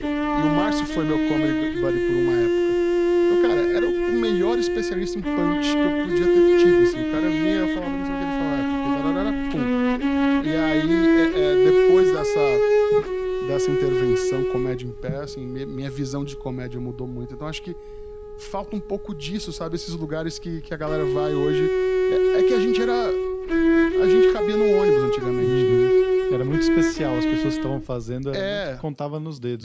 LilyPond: \new Staff \with { instrumentName = "viola" } { \time 4/4 \tempo 4 = 69 d'4 dis'4 f'2~ | f'2 d'4 f'4 | dis'4 cis'2 b8 cis'8 | dis'8 e'8 fis'4 gis'4 fis'4~ |
fis'4 gis'2.~ | gis'1 | fis'2. e'8 fis'8 | gis'4 fis'4. e'8 dis'4 | }